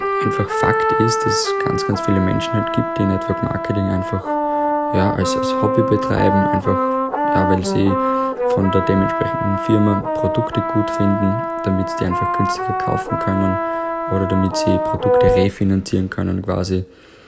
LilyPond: \new Staff \with { instrumentName = "trombone" } { \time 4/4 \tempo 4 = 124 g'4 a'2 g'4 | e'1~ | e'8. d'2 c'4~ c'16~ | c'8. d'4 c'4 d'4 g16~ |
g16 c'4 b8 e'2~ e'16~ | e'8. dis'4 e'2~ e'16~ | e'4 f'4 fis'4 e'4~ | e'2 dis'4 b4 | }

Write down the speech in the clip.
einfach Fakt ist, dass es ganz, ganz viele Menschen halt gibt, die Network Marketing einfach ja, als, als Hobby betreiben, einfach ja, weil sie von der dementsprechenden Firma Produkte gut finden, damit sie die einfach günstiger kaufen können oder damit sie Produkte refinanzieren können quasi.